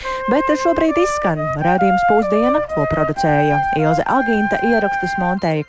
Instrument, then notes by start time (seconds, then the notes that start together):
flute
0.02 C5
0.87 D5
1.35 D#5
1.60 G5
1.78 F5
2.22 D5
2.67 D#5
3.15 G5
3.78 F5
4.05 G5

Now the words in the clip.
Bet šobrīd izskan raidījums pusdiena, ko producēja Ilze Agīnta, ierakstus montēja